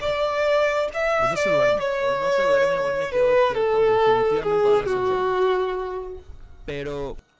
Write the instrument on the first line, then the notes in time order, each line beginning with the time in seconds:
violin
0.00 D5
0.93 E5
1.35 D5
1.79 C#5
3.11 B4
3.54 A4
4.42 G#4
4.86 F#4